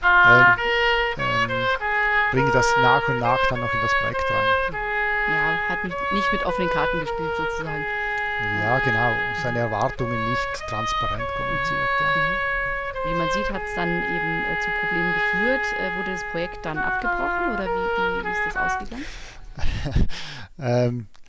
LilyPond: \new Staff \with { instrumentName = "oboe" } { \time 4/4 \tempo 4 = 102 f'4 ais'4 cis''8 c''8 gis'4 | ais'4. c''8 cis''4 c''4 | gis'2 cis''4 b'4 | ais'4 gis'2.~ |
gis'4 cis''4 dis''4 cis''4~ | cis''2 c''4 gis'4~ | gis'1~ | gis'8 fis'8 f'4 ais'4 gis'8 fis'8 | }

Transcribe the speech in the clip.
äh, ähm, bringe das nach und nach dann noch in das Projekt rein. Ja, hat mich nicht mit offenen Karten gespielt sozusagen. Ja, ja. genau. Seine Erwartungen nicht transparent kommuniziert, mhm. ja. Mhm. Wie man sieht, hat es dann eben äh, zu Problemen geführt. Äh, wurde das Projekt dann abgebrochen oder wie, wie, wie ist das ausgegangen? ähm,